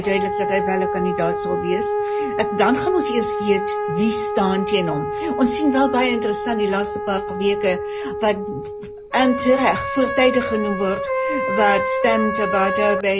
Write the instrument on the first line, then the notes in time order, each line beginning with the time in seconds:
horn
0.02 G#4
9.10 C#5
11.07 C5
12.02 C#5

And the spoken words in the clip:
duidelik dat hy wel 'n kandidaat sal wees. Ek dan gaan ons eers weet wie staan teen hom. Ons sien wel baie interessant die laaste paar weke wat en tereg voortydig genoem word wat stem Tabata by